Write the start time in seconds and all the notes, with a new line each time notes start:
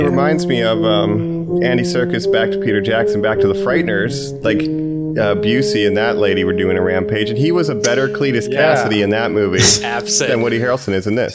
0.00 F3
0.72 E3
1.48 F3
2.22 G3
2.95 G#3
3.35 G3
3.69 F3
4.05 C#3
4.43 D#3
5.19 G#3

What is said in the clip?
It reminds me of um, Andy Serkis back to Peter Jackson, back to the Frighteners, like uh, Busey and that lady were doing a rampage, and he was a better Cletus Yeah. Kasady in that movie Absent. than Woody Harrelson is in this.